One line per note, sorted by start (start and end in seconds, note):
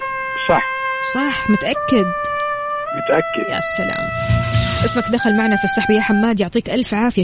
0.00 1.70 C5
1.73 2.85 D5
2.85 5.14 E5
5.17 6.29 G5